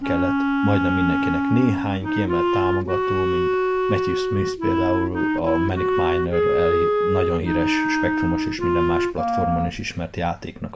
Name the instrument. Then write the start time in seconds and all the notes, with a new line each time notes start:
clarinet
0.00 C#4
2.01 D#4
2.26 F4
2.85 F#4
4.57 E4
5.11 D#4
5.42 E4
5.72 F#4
6.28 G#4
7.42 D#4
8.57 F4
9.13 A#3